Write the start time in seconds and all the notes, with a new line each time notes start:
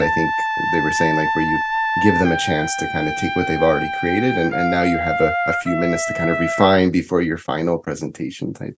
0.00 A5
2.24 G5
4.50 F5
5.65 E5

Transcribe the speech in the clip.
I think they were saying like where you give them a chance to kind of take what they've already created and, and now you have a, a few minutes to kind of refine before your final presentation type